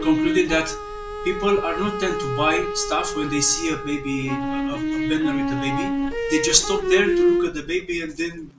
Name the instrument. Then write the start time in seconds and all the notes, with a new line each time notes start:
viola
0.00 D#4
0.48 G#4
4.26 C#4
4.74 D#4
5.22 C#4
6.11 A#4
6.62 G#4
6.82 F#4
7.05 F4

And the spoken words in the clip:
concluded that people are not tend to buy stuff when they see a baby a, a- banner with a baby. They just stop there to look at the baby and then